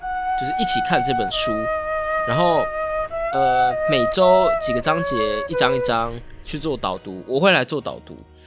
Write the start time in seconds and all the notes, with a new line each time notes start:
0.00 F#5
1.31 D#5
3.09 E5
3.32 F#5
3.70 D#5
4.19 E5
4.59 D#5
4.84 C#5
5.50 B4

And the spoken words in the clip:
就是一起看这本书，然后呃，每周几个章节，一章一章去做导读，我会来做导读，